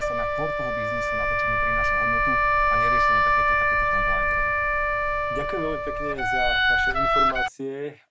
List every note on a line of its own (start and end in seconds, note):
0.00 6.15 D5
6.17 6.94 F#5
6.94 7.33 E5
7.34 7.48 F#5